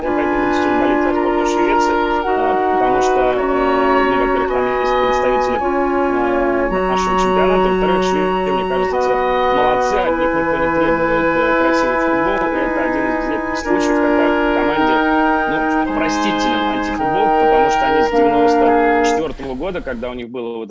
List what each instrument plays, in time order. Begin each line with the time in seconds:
0.00 bassoon D4, clarinet F4, oboe B4, flute G#5
1.13 oboe A#4, flute A#5
2.21 bassoon D#4, clarinet F#4, flute F#5
2.83 oboe B4
3.35 bassoon C#4, oboe C#5, flute A#5
4.46 bassoon B3, oboe D#5, flute G#5
5.59 bassoon C#4, clarinet F4, oboe C#5
6.69 bassoon F#3, clarinet F#4, flute A#5
8.89 bassoon B3, oboe D#5, flute F#5
10.02 clarinet E4, oboe B4, flute G#5
10.32 bassoon E3
11.39 bassoon E4
12.52 bassoon D#4
13.63 bassoon D4, clarinet F4, oboe A#4
14.73 clarinet D#4, bassoon D#4, flute G5
15.85 bassoon G#3, oboe C5, flute G#5
16.97 bassoon D#3, oboe A#4, flute G5
18.09 bassoon A#3, clarinet D4, flute F5
18.66 oboe G#4